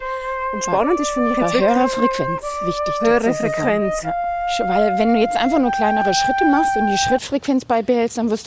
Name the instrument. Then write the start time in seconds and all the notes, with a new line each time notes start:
flute
0.00 C5
0.80 D5
1.60 C5
2.41 D5
3.22 D#5
4.03 F5
5.62 G5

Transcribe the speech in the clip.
Und spannend ist für mich jetzt wirklich... Höhere Frequenz, wichtig. Höhere Frequenz. Ja. Weil wenn du jetzt einfach nur kleinere Schritte machst und die Schrittfrequenz beibehältst, dann wirst